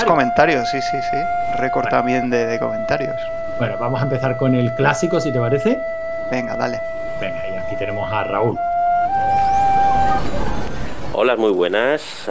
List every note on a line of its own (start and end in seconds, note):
0.00 2.26 F5
2.28 8.51 E5
8.53 9.06 F5
9.06 10.19 G5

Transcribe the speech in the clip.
Tres comentarios, sí, sí, sí. Récord también de, comentarios. Bueno, vamos a empezar con el clásico, si te parece. Venga, dale. Venga, y aquí tenemos a Raúl. Hola, muy buenas.